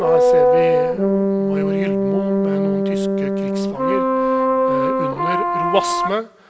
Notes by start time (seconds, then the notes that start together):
0.00 B3
0.93 G3
3.75 C4
5.17 F4